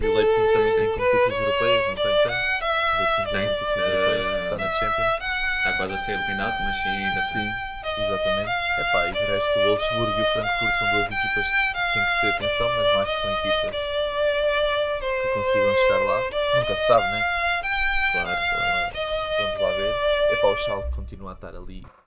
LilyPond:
\new Staff \with { instrumentName = "violin" } { \time 4/4 \tempo 4 = 92 a'4. b'8 cis''4 d''8 fis''8 | e''4 d''2 e''4 | fis''4 g''2. | dis''4 f''4 d''4 dis''4 |
f''4 g''4 f''4 d''4 | dis''4 d''2 c''4~ | c''4 d''8 dis''8 f''4 g''4 | f''4 dis''4 d''2 | }